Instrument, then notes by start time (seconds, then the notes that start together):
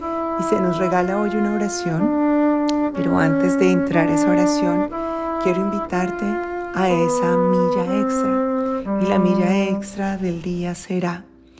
bassoon
0.00 E4
0.95 F4
1.97 D4
2.92 C#4
3.90 D4
4.90 E4
5.90 F4
6.87 B3
7.84 C4
8.84 G3